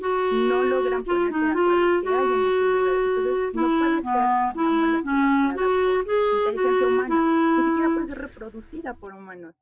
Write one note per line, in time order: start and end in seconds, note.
0.00 1.00 F#4
1.06 1.30 F4
1.30 1.54 D#4
1.54 2.02 F4
2.02 3.52 F#4
3.53 4.02 E4
4.02 4.52 B3
4.55 5.03 E4
5.03 5.53 C#4
5.54 6.04 F#4
6.05 6.53 G#4
6.53 7.03 F#4
7.07 8.07 E4